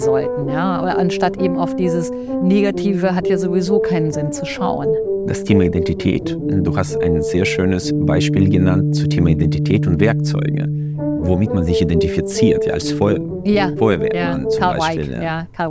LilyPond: \new Staff \with { instrumentName = "tuba" } { \time 4/4 \tempo 4 = 131 a8 b8 c'4 g4 c'4 | b4 c'4 f4 g4 | a4 d'8 cis'8 b8 a8 g4 | a8 g8 fis8 e8 d4 a4~ |
a4 d2.~ | d1 | d'8 cis'8 b8 a8 g4 a4 | d8 e8 fis8 d8 g8 a8 c'8 a8 | }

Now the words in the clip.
sollten, ja, anstatt eben auf dieses Negative hat ja sowieso keinen Sinn zu schauen. Das Thema Identität. Du hast ein sehr schönes Beispiel genannt zu Thema Identität und Werkzeuge womit man sich identifiziert, ja, als Feu ja, Feuerwehrmann ja, zum Karl Beispiel. Weig, ja. ja, Karl